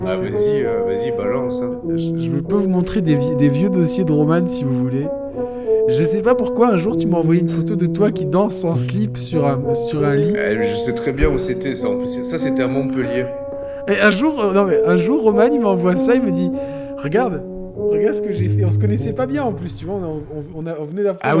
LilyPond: \new Staff \with { instrumentName = "tuba" } { \time 4/4 \tempo 4 = 98 fis8 gis8 ais4 b4 e4 | fis4 b2.~ | b16 cis'8 b8 a4 b4 e8.~ | e4~ e16 fis4 b,4 b8 ais16~ |
ais16 gis4 ais4 fis4 b8.~ | b16 c'4 cis'2~ cis'8. | a4 ais4 c'4 cis'4 | fis4 gis4 gis,4 cis4 | }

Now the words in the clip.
Ah, vas-y, euh, vas-y, balance. Hein. Je, peux vous montrer des, des, vieux dossiers de Roman si vous voulez. Je sais pas pourquoi un jour tu m'as envoyé une photo de toi qui danse en slip sur un, sur un lit. Eh, je sais très bien où c'était ça. En plus, ça c'était à Montpellier. Et un jour, euh, non mais un jour, Roman il m'envoie ça, il me dit, regarde, regarde ce que j'ai fait. On se connaissait pas bien en plus, tu vois, on, on, on, venait d'apprendre ah